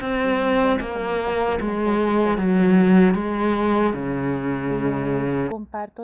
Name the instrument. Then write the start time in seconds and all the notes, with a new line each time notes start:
cello
0.00 C4
0.80 A#3
1.60 G#3
2.37 F#3
3.14 G#3
3.93 C#3